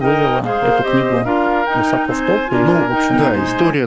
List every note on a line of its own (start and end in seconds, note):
0.00 0.42 D#4
0.00 0.43 A#4
0.00 0.42 D#5
0.00 0.42 G5
0.42 0.60 G#3
0.42 0.81 G#4
0.42 1.24 C5
0.42 0.83 F5
0.60 0.81 A#3
0.81 1.24 C4
0.81 1.22 G4
0.81 1.25 D#5
1.24 1.65 D4
1.24 1.66 F4
1.24 2.08 A#4
1.24 1.66 F5
1.66 2.45 D#4
1.66 2.06 D#4
1.66 2.07 G5
2.06 2.48 C4
2.06 2.51 C5
2.06 2.90 G#5
2.45 2.90 D4
2.45 2.87 F4
2.45 3.32 A#4
2.90 3.32 D#4
2.90 3.74 D#4
2.90 3.32 G5
3.32 3.74 G#3
3.32 3.74 C5
3.32 3.74 G#5